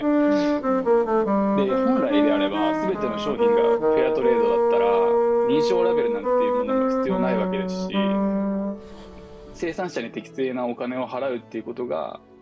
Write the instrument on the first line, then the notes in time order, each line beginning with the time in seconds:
bassoon
0.00 D4
0.61 C4
0.84 A#3
1.05 A3
1.24 G3
1.66 C4
2.08 D4
2.52 D#4
2.92 G#3
3.37 A#3
3.79 D#3
4.20 A#3
6.22 B3
6.66 C4
7.08 F#3
7.91 G3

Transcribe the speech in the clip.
はい。うんで、本来であれば全ての商品がフェアトレードだったら認証ラベルなんていうものも必要ないわけですし、うん、生産者に適正なお金を払うっていうことが、